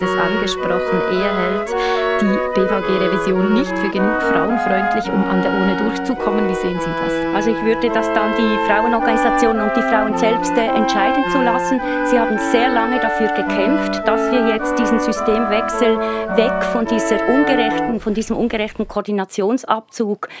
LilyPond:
<<
  \new Staff \with { instrumentName = "flute" } { \time 4/4 \tempo 4 = 107 cis''4 dis''4 e''4 fis''8 e''8 | dis''4 cis''2 dis''4 | f''4 fis''2. | gis''2 e''4 a''4 |
g''4 e''4 a''4 g''4 | a''4 g''2 fis''4 | e''2 d''2 | cis''4 d''4 e''4 fis''4 | }
  \new Staff \with { instrumentName = "oboe" } { \time 4/4 ais'4 b'2 cis''4~ | cis''8 b'4. ais'8 gis'8 fis'4 | gis'4 ais'2 b'4~ | b'2 c''2 |
d''4 g'4 a'8 b'8 c''4~ | c''4 b'4 a'2 | b'4 a'8 g'8 fis'4 e'4~ | e'4 fis'4 a'2 | }
  \new Staff \with { instrumentName = "clarinet" } { \time 4/4 fis'2 gis'4 fis'4~ | fis'8 gis'16 a'16 gis'4 fis'8 e'8 dis'8 cis'8 | b4 cis'2 fis'4 | e'1 |
d'4 c'4. d'8 e'4 | f'4 d'4 e'4 d'4~ | d'4 cis'4 d'4 b4 | a2 e'4 d'4 | }
  \new Staff \with { instrumentName = "bassoon" } { \time 4/4 fis4 b8 ais8 gis4 ais4 | b4 e4 fis4 b8 ais8 | gis4 fis2 dis4 | e2 a2 |
b4 c'4 f4 c'4 | f4 b4 cis'4 d'4 | g4 a4 b4 gis4 | a4 fis4 cis4 d8 e8 | }
>>